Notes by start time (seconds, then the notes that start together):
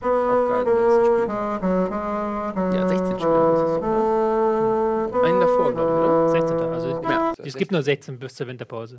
0.02 B3
0.64 A#3
1.27 G#3
1.61 F#3
1.89 G#3
2.54 F#3
3.18 E3
3.80 A3
5.11 B3
5.73 E3
7.02 E4